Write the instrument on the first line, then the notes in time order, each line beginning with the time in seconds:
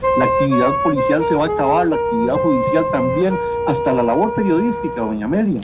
saxophone
0.01 C5
0.48 C#5
0.94 C5
1.17 A#4
1.43 G#4
1.88 A#4
2.31 C5
3.27 A#4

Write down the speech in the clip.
la actividad policial se va a acabar, la actividad judicial también, hasta la labor periodística, doña Amelia.